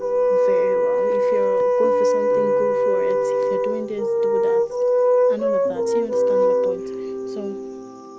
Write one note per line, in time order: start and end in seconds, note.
0.00 3.93 B4
3.97 4.69 A#4
4.69 5.38 B4
5.38 5.74 C#5
5.75 6.08 A#4
6.08 6.80 B4